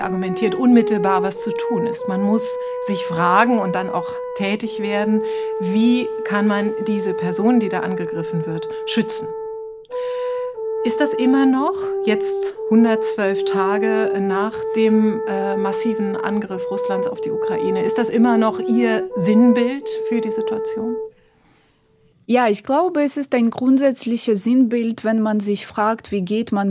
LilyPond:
\new Staff \with { instrumentName = "horn" } { \time 4/4 \tempo 4 = 91 fis'4 gis'4 ais'4 b'4~ | b'2. a'4~ | a'1~ | a'2. b'4 |
a'4. g'4. a'4 | g'2 a'2~ | a'4 b'4 a'4. g'8 | fis'4 b'4 a'2 | }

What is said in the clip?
argumentiert, unmittelbar, was zu tun ist. Man muss sich fragen und dann auch tätig werden, wie kann man diese Person, die da angegriffen wird, schützen. Ist das immer noch, jetzt 112 Tage nach dem äh, massiven Angriff Russlands auf die Ukraine, ist das immer noch Ihr Sinnbild für die Situation? Ja, ich glaube, es ist ein grundsätzliches Sinnbild, wenn man sich fragt, wie geht man